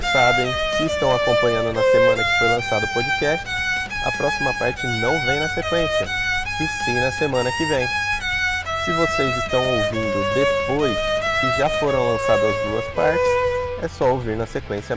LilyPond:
\new Staff \with { instrumentName = "violin" } { \time 4/4 \tempo 4 = 139 f''4 dis''4 d''2 | c''4 f''4 g''2 | fis''4 gis''2 fis''4~ | fis''4 dis''4 fis''4 gis''4~ |
gis''4 ais''4 gis''4 fis''4 | e''2 dis''4 cis''4~ | cis''4 dis''4 e''4 dis''8 cis''8~ | cis''2 b'2 | }